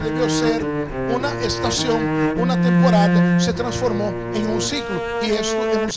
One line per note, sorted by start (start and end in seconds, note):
0.00 0.59 D#3
0.60 0.89 D3
0.90 1.19 C3
1.19 1.77 A#2
1.77 2.36 D#3
2.36 3.53 F3
3.55 4.71 A#2
4.71 5.29 A#3
5.29 5.87 A3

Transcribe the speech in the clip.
debió ser una estación, una temporada, se transformó en un ciclo. Y esto hemos